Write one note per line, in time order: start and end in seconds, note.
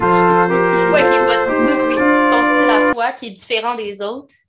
0.00 0.98 F3
0.00 0.49 F4
0.00 0.48 A4
0.00 1.96 C5
0.48 0.98 G4
0.48 0.98 A#4
0.98 1.48 F4
0.98 1.47 A4
0.98 2.46 C5
1.48 1.97 D#4
1.48 1.97 G4
1.96 2.93 D4
1.96 2.93 F4
1.96 2.93 D5
2.47 2.93 B4